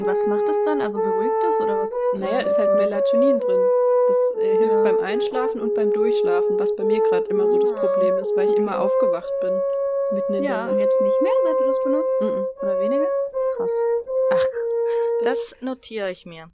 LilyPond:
\new Staff \with { instrumentName = "horn" } { \time 4/4 \tempo 4 = 124 gis'2 a'2 | b'8 cis''8 d''4 cis''4 b'4~ | b'4 a'4. gis'8 a'8 gis'8~ | gis'2 a'4 gis'4 |
cis''4 gis'4 c''4 cis''4~ | cis''2 c''2~ | c''2 cis''4. c''8 | ais'4 c''4 ais'2 | }